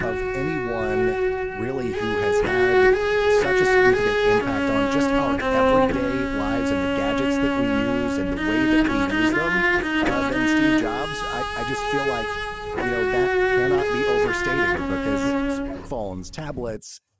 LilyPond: \new Staff \with { instrumentName = "cello" } { \time 4/4 \tempo 4 = 122 fis'1 | gis'4 fis'4 gis'4 fis'4 | gis'4 cis'2 c'4 | cis'1~ |
cis'4 dis'4 cis'8 dis'8 f'4 | dis'8 cis'8 dis'4 gis'2~ | gis'2 fis'2 | gis'4 f'4 cis'2 | }